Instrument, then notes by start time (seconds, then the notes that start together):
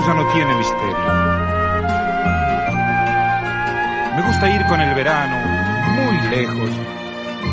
flute
0.00 C5
0.91 D5
1.36 D#5
1.81 F5
2.73 G5
3.40 G#5
4.10 G5
4.98 G#5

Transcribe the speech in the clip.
ya no tiene misterio. Me gusta ir con el verano muy lejos,